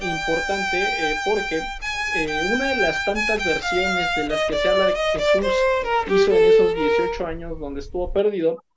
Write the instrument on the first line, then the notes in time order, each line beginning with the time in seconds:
violin
0.00 G5
1.81 G#5
2.27 G5
3.15 G#5
3.38 G5
3.61 F5
4.29 D#5
4.51 D5
4.95 D#5
5.18 D5
5.42 C5
5.83 A#4
6.08 G4
6.30 A4
6.74 A#4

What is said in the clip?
importante porque una de las tantas versiones de las que se habla de que Jesús hizo en esos 18 años donde estuvo perdido,